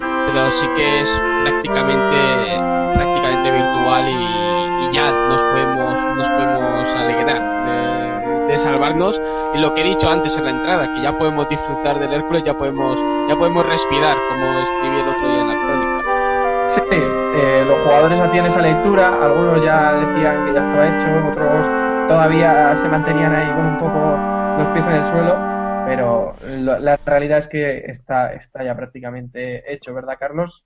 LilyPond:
<<
  \new Staff \with { instrumentName = "flute" } { \time 4/4 \tempo 4 = 73 c''2 e''4 f''4 | g''4 a''4 g''4. f''8 | dis''8 f''2~ f''8 g''4~ | g''2.~ g''8 ais''8~ |
ais''4. a''2 g''8 | f''8 dis''4. f''4 d''4~ | d''8 c''8 ais'4 c''4 ais'4 | a'4 g'2. | }
  \new Staff \with { instrumentName = "oboe" } { \time 4/4 g'4 a'4 ais'4 c''4~ | c''2 d''4 c''4 | g'4 c''4 ais'2~ | ais'1~ |
ais'8 c''2 d''4.~ | d''8 c''2~ c''8 ais'4 | a'4 g'4 fis'4 g'4 | fis'4 d'2. | }
  \new Staff \with { instrumentName = "clarinet" } { \time 4/4 e'4. f'8 g'4 c'8 f'8~ | f'8 e'8 f'2 dis'8 d'8 | dis'2 d'4 dis'4~ | dis'2.~ dis'8 f'8~ |
f'8 g'4 f'2 g'8~ | g'2 f'2 | d'2 c'4 d'4~ | d'8 c'8 ais2. | }
  \new Staff \with { instrumentName = "bassoon" } { \time 4/4 c'8 b8 a4 g4 f4 | c4 f4 ais4 c'4~ | c'8 ais8 gis4 ais4 dis4~ | dis4. dis'2 d'8~ |
d'8 e'4 f'8 e'8 d'8 c'8 b8~ | b8 c'4 ais8 a4 ais4 | fis4 g4 a4 ais8 c'8 | d'8 d8 g2. | }
>>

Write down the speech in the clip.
pero sí que es prácticamente prácticamente virtual y, y ya nos podemos nos podemos alegrar de, de salvarnos y lo que he dicho antes en la entrada que ya podemos disfrutar del Hércules ya podemos ya podemos respirar como escribí el otro día en la crónica Sí, eh, los jugadores hacían esa lectura, algunos ya decían que ya estaba hecho, otros todavía se mantenían ahí con un poco los pies en el suelo, pero lo- la realidad es que está, está ya prácticamente hecho, ¿verdad, Carlos?